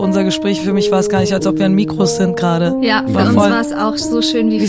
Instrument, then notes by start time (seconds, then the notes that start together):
tuba
0.01 D#4
0.69 G#3
1.37 D#3
1.97 A#3
2.64 C4
3.33 D4
4.00 D#4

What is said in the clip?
Unser Gespräch für mich war es gar nicht, als ob wir an Mikros sind gerade. Ja, für War uns war es auch so schön wie, Wie für